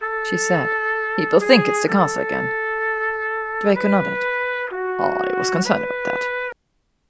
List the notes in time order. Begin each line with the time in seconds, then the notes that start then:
0.01 A4
1.40 G#4
1.87 A4
3.75 B4
4.71 F#4
5.65 B4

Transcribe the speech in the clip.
she said. People think it's the castle again. Draco nodded. I was concerned about that.